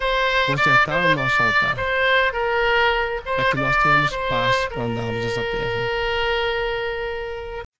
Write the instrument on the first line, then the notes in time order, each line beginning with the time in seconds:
oboe
0.00 C5
0.56 D5
0.90 C5
1.16 D5
1.76 C5
2.33 A#4
3.25 C5
3.56 D5
4.11 C5
4.70 A#4